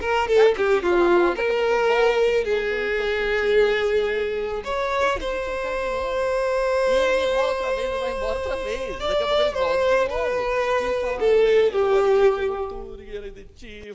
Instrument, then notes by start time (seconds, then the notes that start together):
violin
0.00 A#4
0.28 A4
0.57 G4
0.82 F4
1.35 A#4
2.44 G#4
4.64 C#5
5.20 C5
9.00 D5
9.54 C5
10.09 B4
11.19 A4
11.72 G4